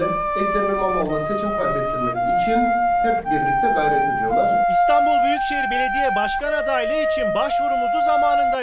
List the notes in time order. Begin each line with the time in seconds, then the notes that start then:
0.00 D5
1.07 D#5
2.14 F5
3.24 G5
4.29 F5
5.35 G5
6.42 D#5
7.48 F5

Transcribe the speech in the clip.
ne? Ekrem İmamoğlu'na seçim kaybettirmek için hep birlikte gayret ediyorlar. İstanbul Büyükşehir Belediye Başkan adaylığı için başvurumuzu zamanında